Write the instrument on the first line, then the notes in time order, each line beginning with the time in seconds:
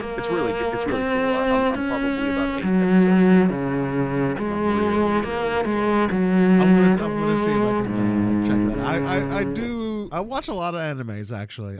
cello
0.00 A#3
0.91 C4
1.74 C#4
2.62 F#3
3.49 C#3
4.38 G#3
5.23 A#3
5.65 G#3
6.11 F#3
6.98 G#3
7.86 G#2
8.72 C#3